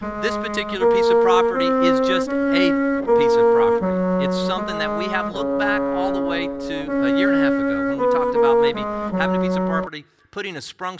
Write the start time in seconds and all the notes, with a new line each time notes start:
0.01 G#3
0.79 A#3
1.53 C4
2.25 C#4
3.06 A#3
3.80 F#3
4.55 G#3
5.32 C#3
6.86 C#4
7.97 B3
8.33 A#3
8.73 G#3
9.11 F#3